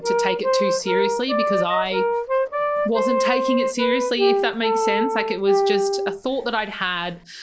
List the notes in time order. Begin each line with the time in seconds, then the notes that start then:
0.00 A#4
0.41 C5
0.84 A#4
1.27 D5
1.67 D#5
1.90 A#4
2.27 C5
2.50 D5
2.92 C5
3.76 B4
4.14 G4
4.59 A4
5.40 G4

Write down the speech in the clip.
to take it too seriously because I wasn't taking it seriously, if that makes sense. Like it was just a thought that I'd had.